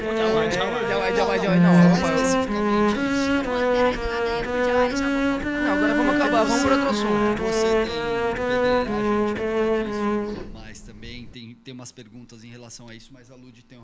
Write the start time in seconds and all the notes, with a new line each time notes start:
0.00 A3
0.53 A#3
1.47 F3
1.97 C4
2.47 G#3
2.95 C#4
3.44 B3
3.94 A#3
4.44 B3
4.90 C#4
5.43 D4
6.40 C#4
6.88 G#3
7.38 A3
7.87 A#3
8.37 B3
8.86 G#3
9.38 A3
9.85 G#3